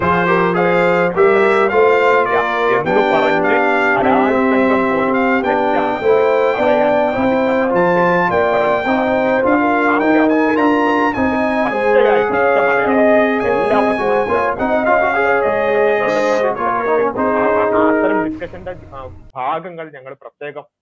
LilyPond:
<<
  \new Staff \with { instrumentName = "trumpet" } { \time 4/4 \tempo 4 = 105 c''4 f''4 e''4 f''4 | d''4 g''4 f''4 e''4~ | e''4 f''8 g''2~ g''8~ | g''4. a''4 g''4.~ |
g''8 f''4 g''8 gis''8 ais''4 gis''8~ | gis''4 fis''8 f''4 dis''4 gis''8~ | gis''4. fis''8 f''4 dis''4~ | dis''4 cis''4 c''4 ais'4 | }
  \new Staff \with { instrumentName = "horn" } { \time 4/4 gis'8 ais'8 c''4 ais'4 c''4 | ais'4 g'2.~ | g'2~ g'8 c''4 d''8~ | d''8 c''2 d''4 c''8~ |
c''8. ais'2~ ais'8. dis''8~ | dis''8 c''4 cis''4 dis''4 cis''8 | dis''8 c''8 cis''8 dis''4 cis''4. | c''4 ais'4 gis'2 | }
  \new Staff \with { instrumentName = "trombone" } { \time 4/4 f'8 g'8 gis'4 g'4 f'4~ | f'4 d'2~ d'8 c'8~ | c'4. d'4 e'4 d'8~ | d'8 e'4 f'2 dis'8~ |
dis'8 f'4 dis'4 f'4 dis'8~ | dis'8 gis'2.~ gis'8~ | gis'8 fis'8 f'8 dis'8 f'16 fis'16 gis'4.~ | gis'8. fis'16 f'8 dis'16 cis'16 dis'2 | }
  \new Staff \with { instrumentName = "tuba" } { \time 4/4 f2 g4 a4 | ais4 b2 c'4~ | c'4. b4 a4 b8~ | b8 c'4 f4 ais4 c'8~ |
c'8 d'4 dis'4 d'4 c'8~ | c'8 gis4 cis'4 c'4 ais8 | c'8 gis8 ais8 c'8 cis'4 gis4~ | gis4 ais4 c'8 cis'8 dis'4 | }
>>